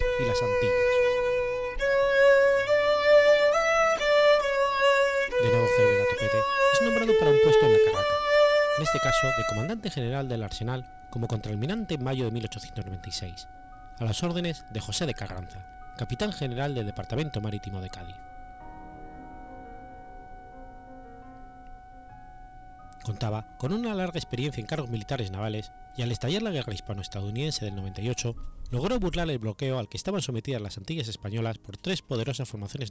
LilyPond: \new Staff \with { instrumentName = "violin" } { \time 4/4 \tempo 4 = 68 b'2 cis''4 d''4 | e''8 d''8 cis''4 b'4 cis''4 | a'4 d''4 e''4 fis''4~ | fis''1~ |
fis''1~ | fis''1~ | fis''1~ | fis''1 | }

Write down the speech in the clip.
y las Antillas. De nuevo Cervera Topete es nombrado para un puesto en la Carraca, en este caso de comandante general del Arsenal como contraalmirante en mayo de 1896, a las órdenes de José de Carranza, capitán general del Departamento Marítimo de Cádiz. Contaba con una larga experiencia en cargos militares navales y al estallar la guerra hispano-estadounidense del 98, logró burlar el bloqueo al que estaban sometidas las Antillas españolas por tres poderosas formaciones